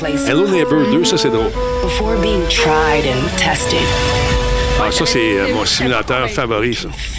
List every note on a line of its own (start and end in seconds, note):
0.00 0.50 C#4
0.50 1.00 B3
1.00 1.51 A3
1.52 2.03 B3
2.03 2.54 E3
2.55 3.04 A#3
3.04 3.29 G#3
3.30 3.56 F#3
3.56 5.60 B3